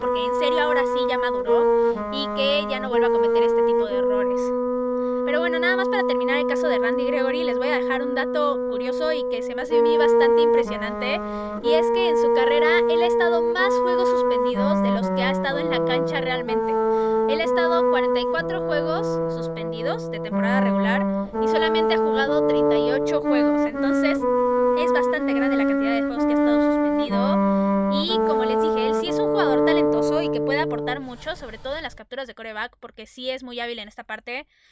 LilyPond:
\new Staff \with { instrumentName = "bassoon" } { \time 4/4 \tempo 4 = 62 b4. ais8 gis4 ais4 | b1~ | b2 ais4 gis4 | ais2 b4 g8 fis8 |
e4 a4 b4 e4~ | e4 g4 a4 d4 | d'8 cis'8 b4 cis'4 d'4 | g4 a4 d2 | }